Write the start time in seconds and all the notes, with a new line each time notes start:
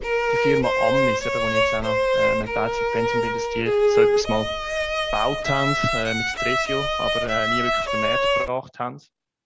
0.02 A#4
0.62 C5
1.21 C#5
1.83 C5
2.46 A#4
3.64 G#4
4.24 D#5
5.44 E5
6.05 F#5
6.36 E5
6.66 D#5
7.28 E5
7.86 C#5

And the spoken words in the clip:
die Firma Amnis, eben, wo ich jetzt auch noch äh, mit Teilzeitpensum bin, dass die so etwas mal gebaut haben äh, mit Tresio, aber äh, nie wirklich auf den Markt gebracht haben.